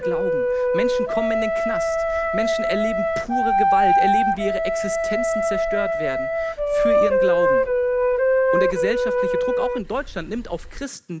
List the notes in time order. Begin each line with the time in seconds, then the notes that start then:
0.00 B4
1.07 E5
3.28 G5
4.37 E5
6.57 D5
7.10 C5
7.65 B4
8.18 C5
8.74 B4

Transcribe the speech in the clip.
Glauben. Menschen kommen in den Knast. Menschen erleben pure Gewalt, erleben, wie ihre Existenzen zerstört werden für ihren Glauben. Und der gesellschaftliche Druck, auch in Deutschland, nimmt auf Christen,